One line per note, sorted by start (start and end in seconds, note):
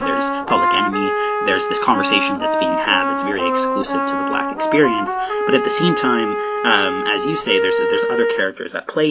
0.00 0.47 C#4
0.49 0.92 F4
0.92 1.88 G#4
1.92 2.39 C#4
2.39 2.87 D#4
2.88 3.36 C#4
3.37 3.85 C4
3.86 4.56 C#4
4.56 4.80 D#4
4.82 5.05 F4
5.05 5.28 F#4
5.28 7.44 G#4
7.45 8.40 A#4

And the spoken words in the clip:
There's Public Enemy. There's this conversation that's being had that's very exclusive to the black experience. But at the same time, um, as you say, there's there's other characters at play